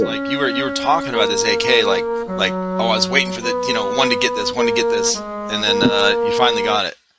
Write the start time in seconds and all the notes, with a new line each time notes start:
0.00 C#4
1.13 A#3
2.26 F#3
3.40 B3
4.55 A#3
5.13 G#3
5.64 A#3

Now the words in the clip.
like you were you were talking about this AK like like oh I was waiting for the you know one to get this one to get this and then uh, you finally got it.